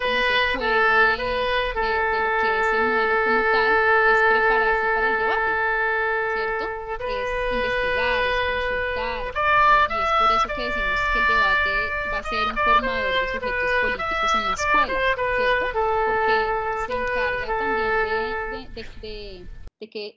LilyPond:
\new Staff \with { instrumentName = "oboe" } { \time 4/4 \tempo 4 = 103 b'4 a'4 b'4 a'4~ | a'1~ | a'1 | b'1 |
d''4 e''4 d''2~ | d''4 dis''8 d''8 c''4 b'4 | e''4 d''8 c''8 b'4 a'4~ | a'4 b'4 a'2 | }